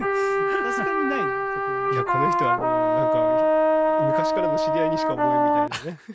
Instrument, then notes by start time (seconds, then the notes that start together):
trombone
0.00 G4
2.06 F4
2.61 D#4
5.17 D4